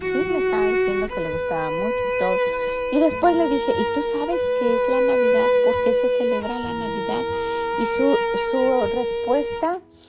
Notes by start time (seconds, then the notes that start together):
0.00 F#4
1.09 B4
3.24 A#4
4.31 B4
6.41 A#4